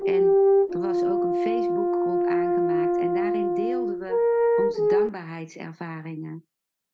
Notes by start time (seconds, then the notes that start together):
0.00 G4
0.69 F4
4.09 A#4
4.74 G#4